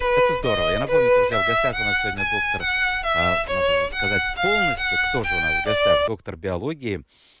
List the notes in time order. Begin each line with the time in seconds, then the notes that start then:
0.00 B4
0.43 D#5
0.88 B4
1.31 E5
1.72 F#5
2.17 G#5
2.59 F#5
3.03 E5
3.47 C#5
3.92 F#5
4.36 F5
4.76 F#5
5.23 G5
5.65 D5